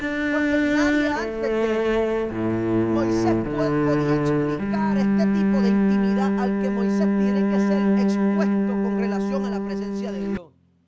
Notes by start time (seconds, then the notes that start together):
0.00 D4
1.15 A3
2.30 A2
3.44 D3
4.58 G3